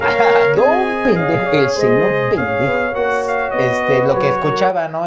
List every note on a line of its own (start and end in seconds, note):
0.00 0.56 A#3
0.00 0.57 A#4
0.00 0.58 C#5
0.00 0.58 F5
0.56 1.14 C4
0.56 2.92 G#4
0.56 1.46 D#5
0.56 1.15 G#5
1.15 1.76 C#4
1.15 1.74 F5
1.46 1.75 C#5
1.75 2.35 G#3
1.75 2.33 C5
1.75 2.36 D#5
2.36 2.66 C#4
2.36 3.82 C#5
2.36 2.94 F5
2.66 2.92 B3
2.92 3.51 A#3
2.92 4.70 F#4
2.92 3.24 F#5
3.27 3.50 F5
3.50 4.11 B3
3.50 4.09 D#5
3.82 4.41 B4
4.13 4.70 F#3
4.13 4.70 C#5
4.43 4.70 A#4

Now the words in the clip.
pero. Don pendejo, el señor pendejo. este, lo que escuchaba, ¿no?